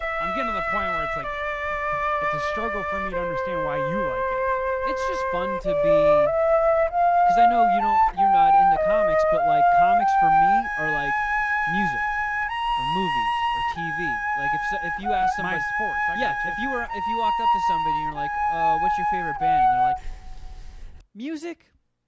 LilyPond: \new Staff \with { instrumentName = "flute" } { \time 4/4 \tempo 4 = 96 e''2 d''2~ | d''4 c''2.~ | c''4 d''4 e''4 f''4~ | f''8 a''8 g''4 dis''4 f''4 |
g''4 gis''2. | ais''2 gis''2 | fis''8 gis''2~ gis''8 ais''4~ | ais''4 gis''2 fis''4 | }